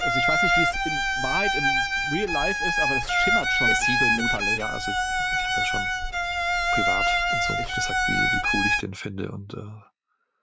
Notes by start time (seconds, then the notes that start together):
0.00 F5
0.72 G5
2.27 G#5
3.08 F5
3.42 F#5
3.80 G#5
4.19 F#5
4.40 G#5
4.59 F#5
6.12 F5
7.68 F#5
8.43 G#5